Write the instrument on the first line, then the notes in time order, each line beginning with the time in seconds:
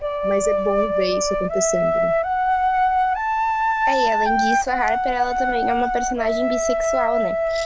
flute
0.00 D5
1.49 E5
2.23 F#5
3.15 A5
4.25 G5
4.66 F#5
6.16 E5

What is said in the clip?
mas é bom ver isso acontecendo, né? É, e além disso, a Harper, ela também é uma personagem bissexual, né?